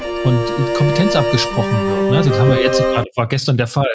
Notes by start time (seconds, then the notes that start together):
0.00 A#3 F4 D5 A#5
1.49 G3 G4
2.27 C4 C5 D#5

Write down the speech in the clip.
und Kompetenz abgesprochen wird. Ne? Also das haben wir jetzt gerade, war gestern der Fall.